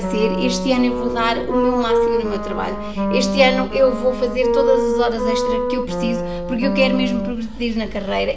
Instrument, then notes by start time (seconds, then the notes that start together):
bassoon
0.00 F#3
0.73 B2
1.48 B3
1.86 A#3
2.22 G#3
2.94 G3
3.68 G#3
4.39 A#3
5.16 B3
5.86 F3
6.59 G3